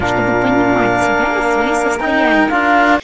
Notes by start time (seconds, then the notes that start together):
0.00 A#2 D4 A#4 F5
1.03 A#3
1.99 D#4 G5
2.49 D4 F4 F5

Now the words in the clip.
и чтобы понимать себя и свои состояния.